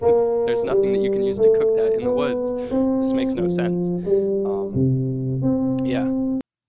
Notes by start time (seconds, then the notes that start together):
0.01 A#3
0.69 G3
1.37 A3
2.01 B3
2.70 C4
3.36 F3
4.04 G3
4.74 C3
5.41 C4